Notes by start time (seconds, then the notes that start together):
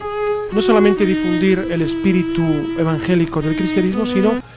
0.00 G#4
0.51 F#4
0.96 D#4
1.45 E4
3.40 D#4
3.92 B3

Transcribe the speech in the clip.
no solamente difundir el espíritu evangélico del cristianismo, sino